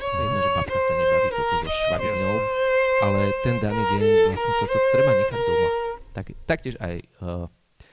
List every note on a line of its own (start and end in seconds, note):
0.00 0.67 C#5
0.68 1.31 C5
1.31 1.64 A#4
1.66 1.98 D#5
1.98 3.65 C5
3.69 4.00 A#4
4.00 4.33 A4
4.35 4.68 A#4
4.68 5.31 C5
5.31 5.97 A#4